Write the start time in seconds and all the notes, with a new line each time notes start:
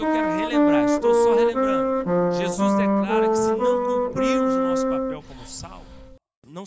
0.00 D#4
0.51 D4
1.01 A#3
1.53 C4
2.05 F3
2.57 G3
3.07 A3
3.57 B3
4.14 C4